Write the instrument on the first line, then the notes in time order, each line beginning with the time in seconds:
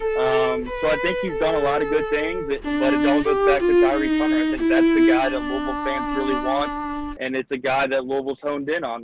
viola
0.00 A4
0.66 B4
1.28 A4
2.64 D4
3.24 G4
3.60 F4
3.90 D#4
4.59 E4
5.21 D4